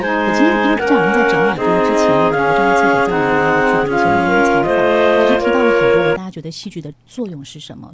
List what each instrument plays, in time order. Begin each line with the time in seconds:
0.00 cello G#3, saxophone D#4, clarinet C5 G#5
0.78 cello A#3, saxophone C#4, clarinet A#4 F#5
1.56 cello C4, saxophone D#4, clarinet G#4 D#5
2.31 saxophone C#4, cello C#4, clarinet F5
3.08 cello C4, saxophone D#4, clarinet F#5
3.86 cello C#4, saxophone F4, clarinet F5
4.27 clarinet A#4
4.62 cello A3, clarinet C5 D#5
5.39 cello A#3, clarinet A#4 C#5